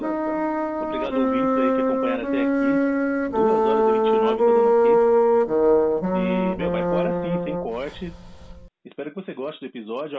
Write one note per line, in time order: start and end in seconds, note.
0.00 1.09 D#4
1.09 2.18 C4
2.21 3.30 C#4
3.31 4.37 A3
4.37 5.46 A#3
5.46 6.00 D#3
6.00 6.55 F#3
6.58 7.67 F3